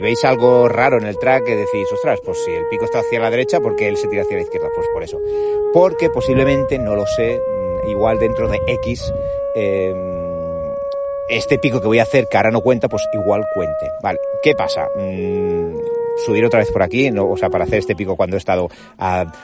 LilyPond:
\new Staff \with { instrumentName = "horn" } { \time 4/4 \tempo 4 = 107 ais'2 b'2 | ais'2 gis'2 | ais'4 gis'4. ais'8 c''4 | dis''4 c''2. |
cis''1~ | cis''2. dis''4~ | dis''4 cis''2 gis'4 | ais'2 fis'2 | }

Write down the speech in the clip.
veis algo raro en el track que decís, ostras, pues si el pico está hacia la derecha, ¿por qué él se tira hacia la izquierda? Pues por eso. Porque posiblemente, no lo sé, mm, igual dentro de X, eh, este pico que voy a hacer, que ahora no cuenta, pues igual cuente. Vale, ¿qué pasa? Mm, subir otra vez por aquí, no, o sea, para hacer este pico cuando he estado a